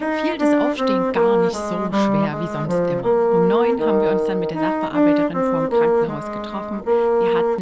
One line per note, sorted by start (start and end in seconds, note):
0.00 0.36 D#4
0.38 0.76 D4
0.77 1.14 C4
1.14 1.52 A#3
1.52 1.90 G#3
1.91 2.29 G3
2.30 2.67 G#3
2.67 3.02 F3
3.02 3.77 A#3
3.77 4.53 D#3
4.53 4.91 D#4
4.93 5.31 D4
5.33 5.70 C4
5.70 6.06 A#3
6.06 6.82 G#3
6.85 7.58 A#3